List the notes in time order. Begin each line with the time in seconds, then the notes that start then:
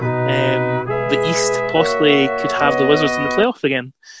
0.00 B2 D#4 F#4 B4
0.85 G#3 G#4 B4 E5
1.72 A#3 F#4 C#5
2.58 B3 D#5
3.02 B4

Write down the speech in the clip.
um, the East possibly could have the Wizards in the playoffs again.